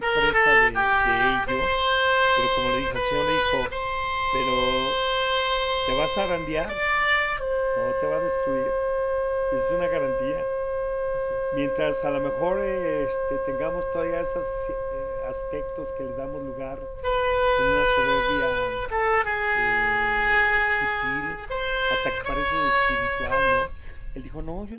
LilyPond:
\new Staff \with { instrumentName = "oboe" } { \time 4/4 \tempo 4 = 81 ais'8 a'8 g'4 c''2 | b'4 c''2.~ | c''4 d''4 c''2~ | c''1~ |
c''1~ | c''2. b'4~ | b'4. a'8 gis'2~ | gis'4 c''4 cis''4. c''8 | }